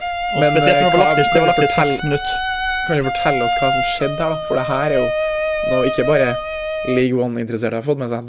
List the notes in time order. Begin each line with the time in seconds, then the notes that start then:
0.00 F5
1.98 F#5
3.03 F5
4.00 D#5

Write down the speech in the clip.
Og Men, spesielt når det var lagt, det til seks minutter. Kan du fortelle oss hva som skjedde her, da? For det her er jo noe ikke bare League One-interesserte har fått med seg.